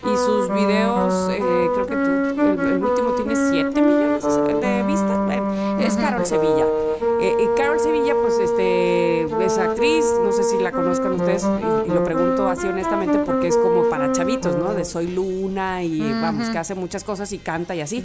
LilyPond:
\new Staff \with { instrumentName = "bassoon" } { \time 4/4 \tempo 4 = 129 b4 g4 fis4 b4 | cis'4 d'8 cis'8 b4 cis'4 | d'4 d4 g2~ | g4~ g16 f16 dis4. ais4~ |
ais1 | a4 ais2 c'4 | f8 g8 a8 f8 c'4 f'8 e'8 | d'8 c'8 ais4 c'4 f4 | }